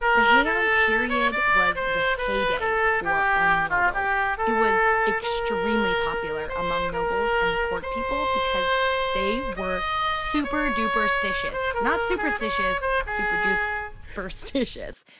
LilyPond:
\new Staff \with { instrumentName = "oboe" } { \time 4/4 \tempo 4 = 138 ais'4 a'4. cis''8 d''4 | c''4 b'4 a'4 g'4~ | g'8 f'8 g'4 a'2 | ais'2. c''4 |
ais'2 c''2~ | c''2 dis''2 | cis''2~ cis''8 c''8 ais'4 | gis'8 cis''4 c''8 gis'2 | }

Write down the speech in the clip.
The Heian period was the heyday for Onmyodo. It was extremely popular among nobles and the court people because they were super duper stitious. Not superstitious, super duperstitious.